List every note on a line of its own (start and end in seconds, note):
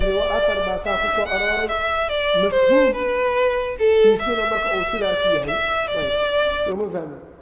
0.00 0.84 D5
0.85 1.25 E5
1.25 1.67 F#5
1.68 2.09 E5
2.09 2.51 D5
2.51 2.92 C5
2.92 3.76 B4
3.79 4.19 A4
4.19 5.01 E5
5.01 5.43 D5
5.47 5.87 E5
5.87 6.71 D5